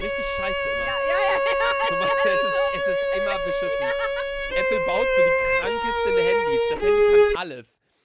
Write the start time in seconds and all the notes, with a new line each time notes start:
0.00 C#5
4.50 C5
5.63 A#4
6.80 G#4